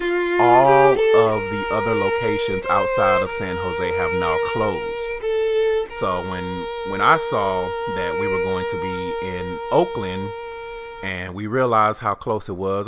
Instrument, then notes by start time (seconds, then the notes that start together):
violin
0.00 F4
0.65 G4
0.95 A4
1.31 A#4
2.62 C5
3.24 A#4
5.21 A4
5.89 A#4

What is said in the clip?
All of the other locations outside of San Jose have now closed. So when when I saw that we were going to be in Oakland, and we realized how close it was.